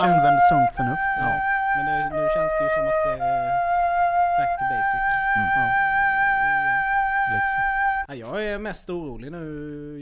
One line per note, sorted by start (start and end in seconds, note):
0.00 0.70 F5
0.75 2.10 G5
2.10 3.15 D#5
3.18 4.56 F5
4.56 8.05 G5